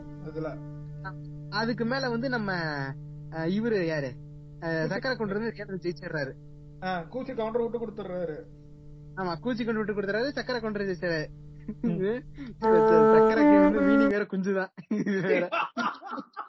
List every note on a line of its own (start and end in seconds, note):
0.00 12.59 D3
12.61 13.34 A3
13.34 13.71 D4
13.74 14.11 C#4